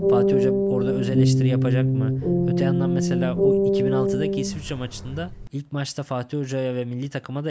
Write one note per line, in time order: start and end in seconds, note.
0.00 1.11 G3
1.11 2.22 C3
2.24 3.35 F3
3.36 4.47 G3